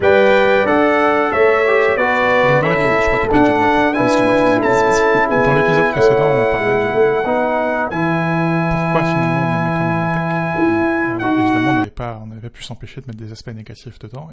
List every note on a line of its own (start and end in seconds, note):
0.00 0.65 G3
0.00 0.66 B4
0.00 1.31 D5
0.00 0.66 G5
0.65 1.30 D4
0.65 1.65 A4
0.65 1.32 F#5
1.31 1.96 A3
1.31 1.97 C#5
1.31 1.97 E5
1.67 1.99 G4
1.96 2.62 B3
1.96 2.63 F#4
1.96 2.62 B4
1.96 2.62 D5
2.62 3.27 C#4
2.62 3.29 E4
2.62 3.94 A4
2.62 3.28 E5
3.30 4.62 D4
3.30 3.94 D4
3.30 3.93 F#5
3.93 7.24 E4
3.93 4.59 B4
3.93 4.59 G#5
4.59 5.29 C#4
4.59 5.25 A4
4.59 5.27 A5
5.26 5.95 B3
5.26 5.92 G#4
5.26 5.92 G#5
5.92 6.59 A3
5.92 6.59 C#5
5.92 7.89 F#5
6.59 6.92 G#3
6.59 11.84 B4
6.93 7.24 A3
7.24 7.90 B3
7.24 7.91 D#4
7.89 10.54 E3
7.89 11.21 E4
7.89 11.18 G#5
10.58 11.20 E4
11.18 11.84 D#4
11.18 11.84 F#4
11.18 11.84 F#5